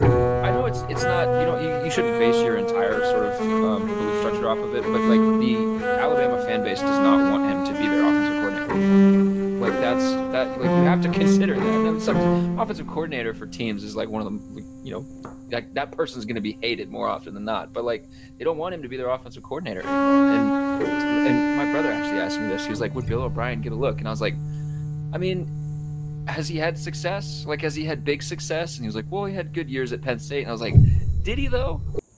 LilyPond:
\new Staff \with { instrumentName = "double bass" } { \time 4/4 \tempo 4 = 62 b,4 b4 ais4 b8 a8 | gis4 a4 b4 cis'4 | d'4 g4 c'4 f8 g8 | a8 f8 c'2.~ |
c'1~ | c'8 cis'4 d'2 d8~ | d1~ | d1 | }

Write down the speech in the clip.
I know it's. It's not. You know, you, you shouldn't base your entire sort of um, belief structure off of it. But like the Alabama fan base does not want him to be their offensive coordinator anymore. Like that's that. Like you have to consider that. Now, some offensive coordinator for teams is like one of them. You know, that that person's going to be hated more often than not. But like they don't want him to be their offensive coordinator anymore. And and my brother actually asked me this. He was like, "Would Bill O'Brien get a look?" And I was like, "I mean." has he had success? Like, has he had big success? And he was like, well, he had good years at Penn State. And I was like, did he though?